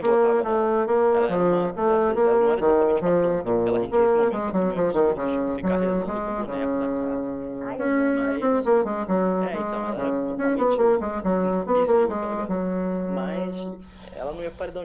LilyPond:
\new Staff \with { instrumentName = "bassoon" } { \time 4/4 \tempo 4 = 139 ais4 a4 ais4 f4 | a4 ais4 dis4 f4 | ais,4 ais4 gis8 fis8 f8 dis8 | cis4 fis4 gis4 cis4~ |
cis2 cis'4. c'8 | ais8 gis8 fis4 gis4 cis4 | cis'8 b8 ais8 gis8 fis4 b8 ais8 | gis4 fis2. | }